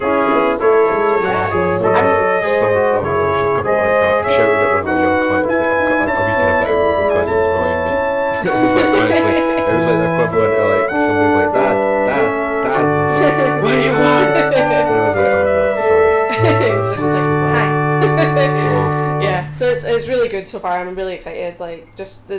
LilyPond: <<
  \new Staff \with { instrumentName = "trumpet" } { \time 4/4 \tempo 4 = 99 gis'4 cis''2 dis''4~ | dis''4 cis''4 dis''4 e''4 | fis''4 gis''4 a''4 b''8. gis''16 | a''2 fis''4 gis''4~ |
gis''4 e''4 fis''4 e''4~ | e''4 d''4. e''8 fis''4 | g''8 fis''8 f''8 e''2~ e''8 | d''1 | }
  \new Staff \with { instrumentName = "horn" } { \time 4/4 e'4 a'4. cis''4. | c''4 gis'4 c''4 cis''4 | b'2 cis''4 d''4 | cis''2 b'2~ |
b'4 cis''4 a'4 b'4 | a'2. d''4~ | d''2. cis''4 | a'1 | }
  \new Staff \with { instrumentName = "trombone" } { \time 4/4 cis'4 e'4 fis'8 gis'8 a'4 | gis'8 fis'8 e'4 gis'2 | fis'4 e'2.~ | e'2 fis'4 e'4~ |
e'2 d'2 | cis'4 fis'4. g'8 a'4 | d'4 b'4 a'4. g'8 | fis'1 | }
  \new Staff \with { instrumentName = "tuba" } { \time 4/4 cis'8 b8 a8 gis8 fis8 f8 fis4 | gis4 cis4 gis4 cis'4 | dis'4 e'8 dis'8 cis'8 b8 a8 gis8 | a8 b8 cis'4 dis'4 e'4 |
e4 a4 d'4 g4 | a4 d2 d'8 cis'8 | b8 a8 g4 a4 a,4 | d1 | }
>>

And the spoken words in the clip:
progress, sort of thing. So yeah, I'm moaning I'm- about some. Oh, there was a couple. Like I, I shouted at one of my young clients like a, like a week and a bit ago because he was annoying me. it was like honestly, it was like the equivalent of like somebody like Dad, Dad, Dad, and I was like, What do you want? And I was like, Oh no, sorry. they're just like, so bad. hi. Oh, yeah so it's, it's really good so far i'm really excited like just the,